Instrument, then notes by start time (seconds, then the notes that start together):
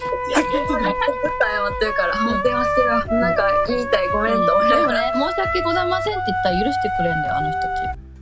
flute
0.00 B4
1.84 C#5
2.42 D5
3.07 E5
3.35 D5
3.68 C#5
4.28 D5
4.87 E5
6.10 F#5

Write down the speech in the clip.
ずっと謝ってるから、うん。電話してるわ。なんか言いたい。ごめんと思いながら、でもね、申し訳ございませんって言ったら許してくれんだよ、あの人たち。